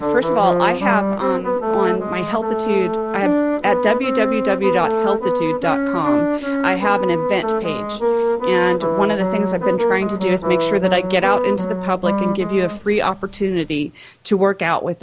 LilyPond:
\new Staff \with { instrumentName = "bassoon" } { \time 4/4 \tempo 4 = 150 d8 e8 f4 g4 c'8 b8 | a4 gis4 a2 | d'4 b4 c'4. b8 | a4 b4 cis'4 d'4 |
cis'4 b4. a8 gis4 | ais4 b4 e4 fis4 | b8 ais8 gis8 fis8 e4 fis4 | b4 fis4 g4 gis4 | }